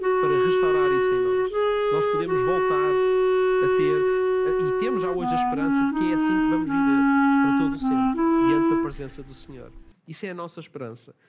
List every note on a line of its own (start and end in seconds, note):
0.00 1.48 F#4
1.49 2.24 G#4
2.26 5.18 F#4
5.18 5.55 B3
5.55 5.91 C#4
5.91 6.65 D#4
6.65 7.76 C#4
7.79 8.14 C4
8.14 8.88 E4